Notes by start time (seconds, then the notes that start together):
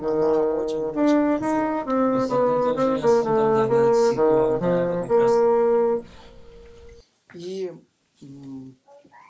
0.00 D#3
0.94 D4
1.40 D#4
1.85 C4
2.28 B3
2.75 C4
3.02 A#3
3.23 A3
3.68 A#3
4.15 D#3
4.59 F3
5.07 A#3